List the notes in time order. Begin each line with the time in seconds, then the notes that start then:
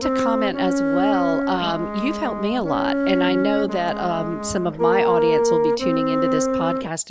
0.00 C4
0.52 C#4
1.61 G#3
2.62 C#4
3.67 G#3
4.78 A#3
5.78 C4